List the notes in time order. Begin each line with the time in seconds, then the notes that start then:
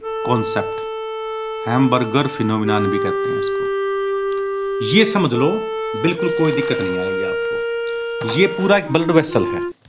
0.00 A4
2.63 G4
5.31 A4
6.15 A#4
8.83 D#4
9.28 F4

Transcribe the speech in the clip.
कॉन्सेप्ट हैमबर्गर फिनोमिनान भी कहते हैं इसको। ये समझ लो, बिल्कुल कोई दिक्कत नहीं आएगी आपको। ये पूरा एक ब्लड वेसल है।